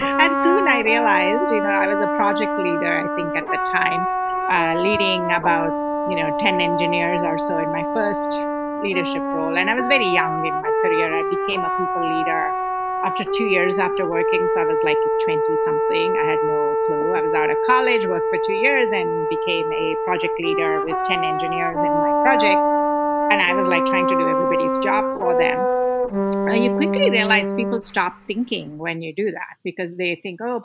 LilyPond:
\new Staff \with { instrumentName = "trombone" } { \time 4/4 \tempo 4 = 69 cis'4 d'2. | fis'4~ fis'16 e'4 d'4.~ d'16~ | d'2~ d'16 cis'4 fis'8.~ | fis'16 a'8 g'8 fis'2 g'8.~ |
g'16 a'2.~ a'8.~ | a'2.~ a'8 g'8 | fis'4 d'2 c'4~ | c'4 b4 g2 | }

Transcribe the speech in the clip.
And soon I realized, you know, I was a project leader, I think at the time, uh, leading about you know 10 engineers or so in my first leadership role. And i was very young in my career. I became a people leader after two years after working. So i was like 20 something. I had no clue. I was out of college worked for two years and became a project leader with 10 engineers in my project. And i was like trying to do everybody's job for them. Uh, you quickly realize people stop thinking when you do that because they think oh